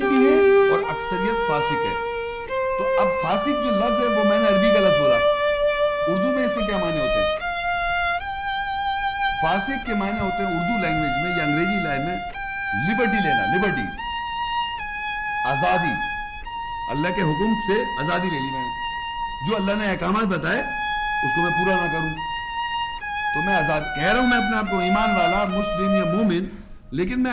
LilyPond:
\new Staff \with { instrumentName = "violin" } { \time 4/4 \tempo 4 = 73 g'4 ais'2 c''4 | d''1 | dis''4 f''4 g''2 | f''2. g''4~ |
g''4 ais''4 gis''2 | ais''1~ | ais''4 gis''2 ais''4 | gis''4 fis''4 f''4 dis''4 | }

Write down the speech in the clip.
بھی ہیں اور اکثریت فاسق ہے تو اب فاسق جو لفظ ہے، وہ میں نے عربی کا لفظ بولا۔ اردو میں اس کے کیا معنی ہوتے ہیں؟ فاسق کے معنی ہوتے ہیں اردو لینگویج میں یا انگریزی لینگویج میں لبرٹی لینا لبرٹی آزادی۔ اللہ کے حکم سے آزادی لے لی میں نے۔ جو اللہ نے احکامات بتائے، اس کو میں پورا نہ کروں۔ تو میں آزاد کہہ رہا ہوں میں اپنے آپ کو ایمان والا، مسلم یا مومن، لیکن میں